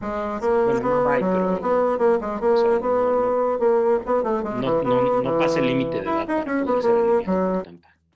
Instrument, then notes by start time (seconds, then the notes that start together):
bassoon
0.01 G#3
0.40 A#3
0.81 B3
1.20 F#3
1.61 B3
1.98 A#3
2.20 G#3
2.40 A#3
2.80 B3
3.59 A#3
4.06 B3
4.23 A3
4.43 G#3
4.64 E3
4.83 B3
5.23 E3
6.04 E4
6.27 D#4
6.45 C#4
6.65 B3
6.81 A#3
7.26 F#3